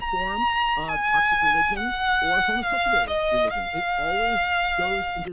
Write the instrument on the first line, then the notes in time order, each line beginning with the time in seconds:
violin
0.00 A#5
0.88 G#5
1.76 F#5
2.62 F5
3.06 D#5
3.50 F5